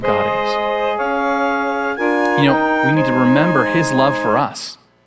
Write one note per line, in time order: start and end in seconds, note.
0.01 0.99 G#3
0.01 1.96 G#4
0.01 0.96 C5
0.01 0.98 D#5
0.96 1.97 C#4
0.96 1.94 C#5
0.96 1.96 F5
1.96 2.45 D4
1.96 2.45 F4
1.96 2.95 A#4
1.96 2.45 G#5
2.45 2.93 D#4
2.45 4.42 D#4
2.45 2.95 G5
2.93 4.40 G#3
2.93 4.42 C5
2.93 4.42 G#5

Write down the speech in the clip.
God is. You know, we need to remember His love for us.